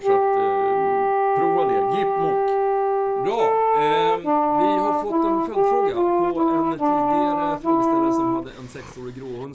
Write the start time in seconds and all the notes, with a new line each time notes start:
0.00 G4
3.34 A4
4.20 D4
5.06 E4
5.50 G4
5.92 F4
6.32 E4
6.75 D4
7.60 E4